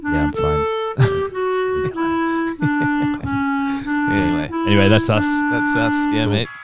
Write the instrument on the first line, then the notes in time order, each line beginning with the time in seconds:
clarinet
0.00 D4
0.32 A4
0.97 G4
1.31 F#4
1.92 E4
2.56 D4
3.20 C#4
3.82 D4
4.48 E4
5.11 D4